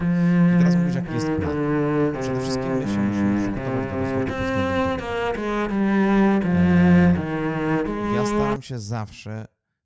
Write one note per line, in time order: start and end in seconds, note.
0.00 1.06 F3
1.06 1.42 D#3
1.44 2.14 D3
2.14 2.84 C3
2.84 3.55 G2
3.56 4.27 C3
4.29 4.99 C4
4.99 5.34 A#3
5.35 5.69 G#3
5.69 6.41 G3
6.43 7.15 F3
7.16 7.85 D#3
7.85 8.56 G#3